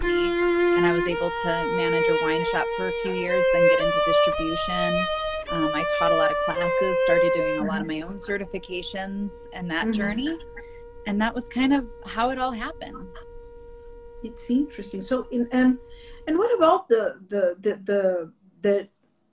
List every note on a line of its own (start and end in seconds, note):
0.01 1.09 F4
1.09 3.27 A#4
3.28 3.80 C5
3.80 4.33 D5
4.33 5.42 D#5
5.46 6.54 D5
6.54 7.63 C5
7.63 16.35 A#4